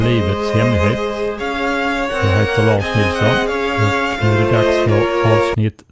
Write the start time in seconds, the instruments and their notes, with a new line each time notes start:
0.00 cello G#3, viola G#4, violin C5 D#5
1.38 cello C#4, violin C#5 F5
2.09 cello C4, viola A#4, violin F#5
2.42 cello A#3
2.80 cello C4, viola G#4, violin D#5 G#5
3.14 violin F#5
3.46 cello C#4, violin C#5 F5
4.18 cello A3, viola F4, violin C5
4.53 violin D#5
4.87 cello A#3, violin A#4 C#5